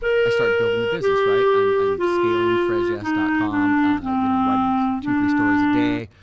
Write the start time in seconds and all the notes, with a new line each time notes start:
0.02 A#4
1.00 G4
1.97 F4
3.01 D#4
3.50 D4
4.01 C4
5.01 D4